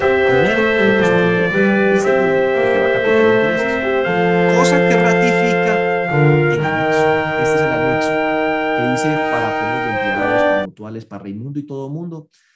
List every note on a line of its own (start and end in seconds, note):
0.00 0.24 C4
0.00 0.49 G4
0.00 1.49 C5
0.00 1.01 E5
0.29 0.52 B3
0.52 0.76 A3
0.52 1.54 A4
0.76 1.00 G3
1.00 1.50 F3
1.00 2.02 D5
1.51 2.02 G3
1.51 3.02 G4
1.51 2.03 B4
2.03 2.54 C4
2.03 6.10 C5
2.03 4.03 E5
2.54 3.05 A#3
3.02 3.56 A3
3.02 3.53 A4
3.56 4.06 C4
3.56 3.81 A#4
3.82 4.06 G4
4.03 6.10 F3
4.03 6.09 A4
4.03 6.58 F5
6.10 6.60 D3
6.10 6.60 F4
6.10 9.92 A#4
6.60 9.14 D#3
6.60 10.15 D#4
6.60 10.65 G5
9.14 10.15 D#4
9.92 10.17 C5
10.15 10.65 B3
10.15 10.65 D4
10.15 10.65 D5